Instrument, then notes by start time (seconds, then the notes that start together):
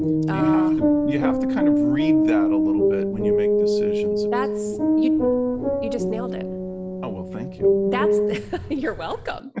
tuba
0.00 D#3
0.37 D#4
0.80 D4
1.21 C4
1.58 D4
1.98 D#4
2.78 G3
3.19 G#3
4.79 D#4
5.19 B3
5.62 C#4
5.98 F#3
7.61 G3
7.97 G#3